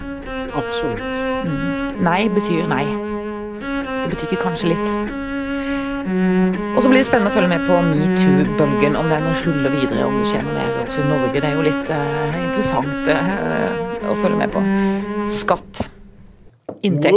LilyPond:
\new Staff \with { instrumentName = "cello" } { \time 4/4 \tempo 4 = 124 cis'8 c'8 ais4 c'4 cis'4 | gis2.~ gis8 cis'8 | c'8 ais4 gis4 cis'4.~ | cis'8 fis4 gis4 ais8 c'8 cis'8~ |
cis'8 fis4 gis4 ais8 c'8 cis'8~ | cis'8 gis4 ais4 c'4 cis'8~ | cis'8 ais4 c'4 cis'4 ais8~ | ais4 gis4 g4 gis4 | }